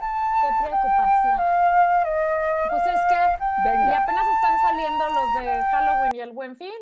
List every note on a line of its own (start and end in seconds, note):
0.00 0.67 A5
0.70 1.38 G5
1.38 2.04 F5
2.04 2.69 D#5
2.69 3.36 F5
3.39 4.06 G5
4.06 4.73 A5
4.73 5.41 A#5
5.45 6.11 G5